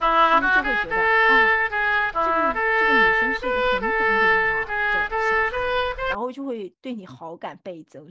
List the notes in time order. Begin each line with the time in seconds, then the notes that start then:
0.00 E4
0.41 F#4
0.63 G#4
0.90 A4
1.70 G#4
2.13 E4
2.54 A4
3.42 B4
3.81 A4
4.67 G#4
5.10 A4
5.51 B4
5.97 C5